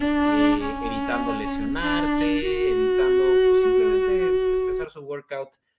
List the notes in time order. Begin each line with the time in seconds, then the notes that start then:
0.00 D4
0.60 C#4
1.82 D4
2.42 F#4